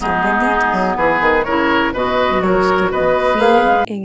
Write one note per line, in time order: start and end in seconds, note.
0.00 0.72 G#3
0.00 1.45 B3
0.00 0.97 D#4
0.00 0.95 G#4
0.72 0.96 F#3
0.95 1.21 E3
0.95 1.44 G#4
0.95 1.43 B4
1.21 1.45 D#3
1.43 1.93 C#3
1.43 1.94 E4
1.43 1.93 A#4
1.43 1.91 C#5
1.93 2.41 B2
1.93 3.37 F#4
1.93 2.41 B4
1.93 2.42 D#5
2.41 2.90 F#3
2.41 2.91 A#4
2.41 2.90 C#5
2.91 3.38 B3
2.91 3.85 B4
2.91 3.40 D#5
3.37 3.62 A#3
3.37 3.85 G#4
3.37 3.85 F5
3.64 3.85 G#3